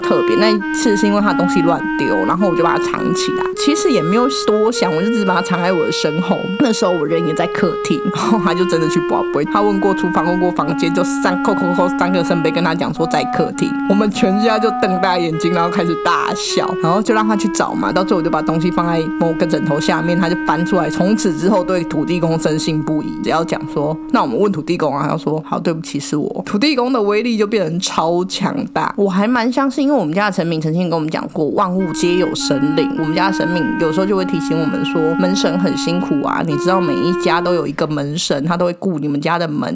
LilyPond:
\new Staff \with { instrumentName = "clarinet" } { \time 4/4 \tempo 4 = 51 f'8 dis'8 cis'8 dis'8 f'8 fis'8 gis'4 | ais'2 gis'4 f'4 | dis'4 cis'2 b8 cis'8 | b4 gis'4 fis'8 e'8 dis'4~ |
dis'1~ | dis'4 cis'2.~ | cis'2. dis'8 cis'8 | dis'4 cis'2 f'4 | }